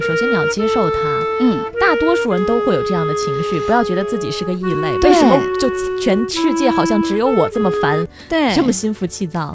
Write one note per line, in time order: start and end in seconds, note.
0.00 0.56 A#4
0.56 1.72 A4
1.73 2.28 A#4
2.28 4.58 G#4
4.60 6.33 F#4
6.33 7.19 E4
7.22 7.51 A4
7.51 8.06 G#4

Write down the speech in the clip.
首先你要接受它，嗯，大多数人都会有这样的情绪，不要觉得自己是个异类。对为什么就全世界好像只有我这么烦，对这么心浮气躁？